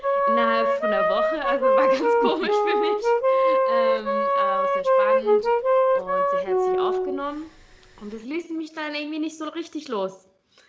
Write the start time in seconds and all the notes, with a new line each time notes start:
0.00 C#5
0.80 D#5
1.40 C#5
1.59 C5
1.98 A#4
2.44 G#4
3.01 A#4
3.20 C5
4.03 C#5
4.83 C5
5.21 G#4
5.42 A#4
5.62 C5
6.05 C#5
6.43 F#4